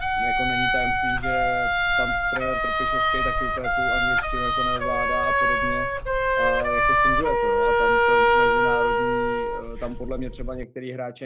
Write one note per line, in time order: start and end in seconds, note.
0.00 1.20 F#5
1.22 2.39 F5
2.39 3.59 D#5
3.63 4.22 F5
4.22 4.79 D#5
4.79 5.99 C#5
6.05 6.63 C5
6.63 7.23 D5
7.23 9.63 A#4